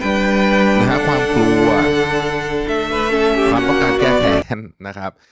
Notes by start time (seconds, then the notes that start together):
0.00 G3 D4 B4 G5
0.90 D4 A4 F#5
1.33 D3
2.67 A3 E5
2.91 B4
3.09 C#4 A4
3.35 G4
3.56 A#3 F#4 F#5
3.98 B3 D5
4.21 A3 C#4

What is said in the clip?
นะฮะความกลัวความต้องการแก้แค้นนะครับ